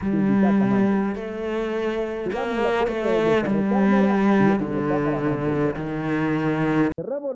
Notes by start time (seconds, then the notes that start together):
0.01 G3
1.15 A3
2.31 A#3
2.87 A3
3.46 G3
4.59 D3
5.76 D#3